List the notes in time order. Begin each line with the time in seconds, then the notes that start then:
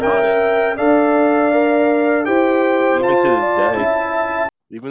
0.00 C#4 A#4 E5 G5
0.76 D4 A4 D5 F5
1.52 A#4
2.25 E4 G4 C5 G5
2.99 F4 A5
3.39 D5
3.73 C#4 E4 E5